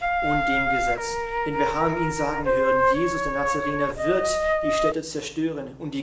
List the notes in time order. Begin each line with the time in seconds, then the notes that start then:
0.00 F5
0.96 A#4
2.44 C5
2.94 C#5
3.96 D#5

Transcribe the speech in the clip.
und dem Gesetz. Denn wir haben ihn sagen hören, Jesus der Nazarener wird die Städte zerstören und die